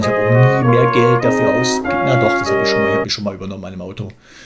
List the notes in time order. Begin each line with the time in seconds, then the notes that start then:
0.00 G#3 G#4 C5 D#5
0.34 F#4
0.61 A#3 F4 A#4 C#5
1.19 C4 D#4 G#4 D#5
1.52 F#4
1.84 C#4 F4 F5
2.45 G3 A#4 D#5